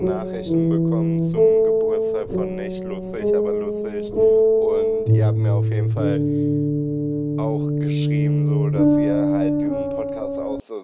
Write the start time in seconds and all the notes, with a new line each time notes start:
0.00 F#3
0.46 E3
1.33 A3
2.32 F#3
3.18 G#3
4.15 A3
5.06 A2
5.96 D3
8.75 D4
9.68 C#4